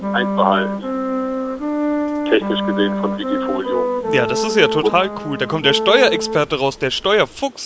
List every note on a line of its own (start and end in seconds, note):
0.00 0.80 G3
0.80 1.59 C4
1.59 2.39 D4
2.40 3.20 G3
3.20 3.60 C4
3.62 4.01 B3
4.01 4.81 A3
4.81 5.60 G#3
5.60 6.40 A3